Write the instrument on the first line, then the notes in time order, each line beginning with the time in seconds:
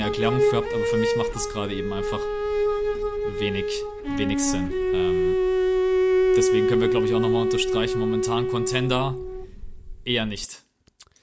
viola
0.00 G#4
0.65 A#4
1.34 G#4
4.04 C#4
4.70 F#4